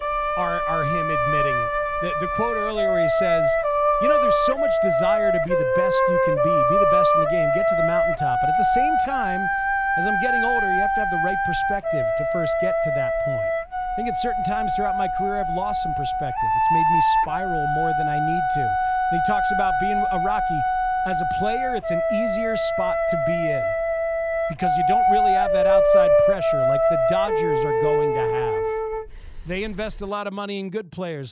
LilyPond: \new Staff \with { instrumentName = "flute" } { \time 4/4 \tempo 4 = 66 d''2. e''4 | d''4 e''4 c''4 d''4 | e''4 fis''4 g''2~ | g''4 e''2 fis''4~ |
fis''2 a''4 fis''4~ | fis''1 | e''2. fis''4 | d''4 e''4 a'2 | }